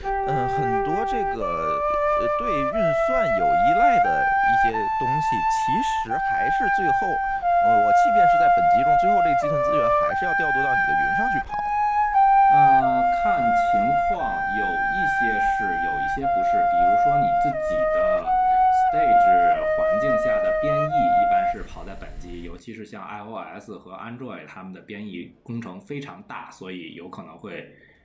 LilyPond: \new Staff \with { instrumentName = "flute" } { \time 4/4 \tempo 4 = 89 g'2 d''2 | e''4 f''4 g''4 a''4~ | a''4 g''2 f''4~ | f''2 d''4 g''4~ |
g''4 gis''4 g''4 f''4~ | f''4 g''2. | f''2 dis''4 fis''4 | f''4 dis''2 f''4 | }